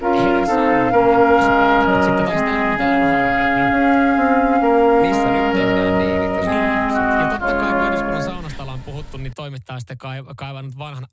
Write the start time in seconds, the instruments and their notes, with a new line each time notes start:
0.00 bassoon C#4, clarinet F4, oboe A#4, flute F5
0.47 bassoon C4, clarinet D#4, oboe A4
0.90 bassoon A#3, clarinet C#4, oboe A#4
1.40 bassoon G#3
1.84 bassoon F#3, flute D#5
2.28 bassoon G#3, clarinet C4, oboe G#4
2.76 bassoon C#3, clarinet C#4, flute F5
3.70 bassoon C#4
4.16 bassoon C4
4.60 bassoon A#3, oboe A#4
5.10 bassoon G#3
5.52 bassoon F#3, flute D#5
6.42 clarinet C4, oboe G#4
6.49 bassoon G#3
6.93 oboe F#4
7.38 bassoon C#3, clarinet G#3, oboe F4, flute C#5